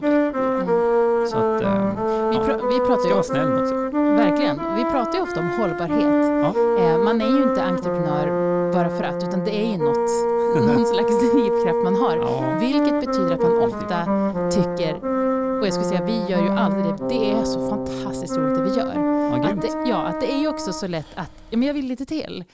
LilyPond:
\new Staff \with { instrumentName = "bassoon" } { \time 4/4 \tempo 4 = 92 d'8 c'8 ais4 a8 g8 a4 | b4 c'4 d'4 e'4 | f'4 d'4 ais4 c'4 | f2. ais4~ |
ais2. dis'8 d'8 | c'8 ais8 gis8 g8 f4 c'4 | f4 g4 c2 | c'4 d'4 dis'2 | }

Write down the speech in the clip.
veckor. Mm. Så att um, vi, pr vi pratar ska vara snäll mot sig själv. Verkligen. Vi pratar ju ofta om hållbarhet. Ja. Eh, man är ju inte entreprenör bara för att, utan det är ju något, någon slags drivkraft man har. Ja. Vilket betyder att man ofta tycker, och jag skulle säga vi gör ju aldrig det, det är så fantastiskt roligt det vi gör. Ja, att det, ja, att det är ju också så lätt att, ja men jag vill lite till.